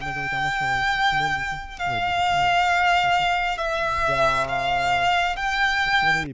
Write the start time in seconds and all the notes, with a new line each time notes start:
0.00 G5
1.78 F5
3.57 E5
4.48 F5
5.36 G5